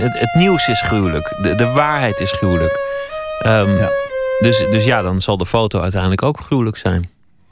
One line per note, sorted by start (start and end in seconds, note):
0.00 1.02 F5
1.03 2.05 D#5
2.08 3.08 C#5
3.08 3.59 D#5
3.62 4.10 C#5
4.10 5.11 C5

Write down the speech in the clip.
Het, het nieuws is gruwelijk. De, de waarheid is gruwelijk. Ehm, dus, dus ja, dan zal de foto uiteindelijk ook gruwelijk zijn.